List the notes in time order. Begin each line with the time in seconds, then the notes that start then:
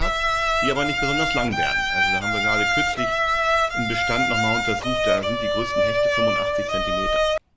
0.01 E5
0.75 F5
1.51 G5
2.21 F5
2.96 E5
3.69 F5
4.82 D#5
5.22 D5
6.69 D#5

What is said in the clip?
hat, die aber nicht besonders lang werden. Also da haben wir gerade kürzlich einen Bestand nochmal untersucht, da sind die größten Hechte 85 Zentimeter